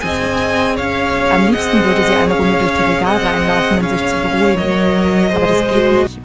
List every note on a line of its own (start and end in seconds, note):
0.00 0.78 C4
0.00 4.56 G#4
0.00 0.75 D#5
0.00 0.76 G#5
0.75 1.54 C#4
0.75 1.51 C#5
0.75 1.52 F5
1.51 2.31 C4
1.51 2.26 D#5
1.51 2.28 F#5
2.26 3.03 C#4
2.26 3.02 C#5
2.26 3.05 F5
3.03 3.79 C4
3.03 3.79 D#5
3.03 3.81 F#5
3.80 4.56 C#4
3.80 5.28 C#5
3.80 4.56 F5
4.56 5.32 F#3
4.56 5.31 A#4
4.56 6.07 D#5
5.28 6.07 G#3
5.28 5.69 G#4
5.28 6.04 C5
5.70 6.07 F#4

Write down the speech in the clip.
sie sieht. Am liebsten würde sie eine Runde durch die Regalreihen laufen, um sich zu beruhigen. Aber das geht nicht.